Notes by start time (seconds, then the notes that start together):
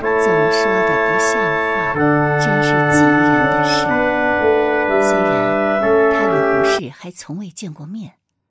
0.00 A3 E4 C#5 A5
1.93 D3 D4 A4 F#5
2.90 D4
3.41 C#4
3.88 B3 B4
4.40 A3
4.87 G3 E5
5.79 A3 C#4 A4
6.32 G4